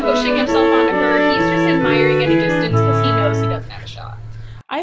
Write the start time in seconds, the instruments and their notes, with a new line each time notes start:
0.00 tuba G#3, viola B3, oboe B4, clarinet E5
0.26 clarinet D5
0.46 tuba A3, viola E4, oboe A4, clarinet C#5
0.89 tuba F#3, viola D4, clarinet D5
1.36 tuba E3, viola E4, clarinet C#5
1.78 tuba D3, viola F#4, clarinet B4
2.24 tuba E3, viola E4, oboe G#4
2.46 viola D4
2.69 tuba A2, viola C#4, oboe E4, clarinet A4